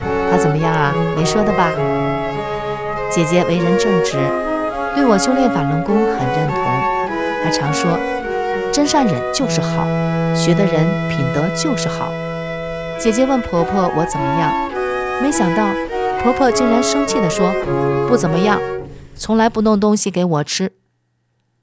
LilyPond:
<<
  \new Staff \with { instrumentName = "flute" } { \time 4/4 \tempo 4 = 102 fis''4 cis''4 dis''4 e''4 | dis''2 cis''4 dis''4 | f''2 fis''4 a''4 | gis''4 fis''2 dis''4 |
e''1~ | e''2. fis''8 gis''8 | a''4 gis''2 fis''4 | e''4 dis''4 cis''2 | }
  \new Staff \with { instrumentName = "viola" } { \time 4/4 a'4 cis''4. c''8 cis''4~ | cis''4 c''4 ais'4 gis'4~ | gis'2 a'8 b'8 cis''4 | b'4 cis''8 b'8 ais'4 b'4~ |
b'1~ | b'1 | cis''4 dis''4 b'4 ais'8 c''8 | cis''4. c''8 gis'4 ais'4 | }
  \new Staff \with { instrumentName = "saxophone" } { \time 4/4 cis'4 a'8 gis'8 fis'4 gis'4~ | gis'2 f'8 fis'8 f'8 dis'8 | cis'2. fis'4 | e'8 dis'8 cis'4 fis'2 |
gis'1~ | gis'2. fis'4 | e'4 fis'4 e'4 fis'4 | gis'4 a'8 gis'16 fis'16 f'4 fis'4 | }
  \new Staff \with { instrumentName = "double bass" } { \time 4/4 fis4. e8 dis4 cis4 | gis2 ais4 c'4 | cis'2 a8 gis8 fis4 | gis4 ais4 gis8 fis8 b4 |
e1~ | e2 e'4 dis'4 | cis'4 b4 e'4 dis'4 | cis'4 fis8 gis8 cis4 fis4 | }
>>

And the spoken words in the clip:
：“她怎么样啊？没说的吧？”姐姐为人正直，对我修炼法轮功很认同。她常说：“真善忍就是好，学的人品德就是好。”姐姐问婆婆我怎么样，没想到。婆婆竟然生气地说：“不怎么样，从来不弄东西给我吃，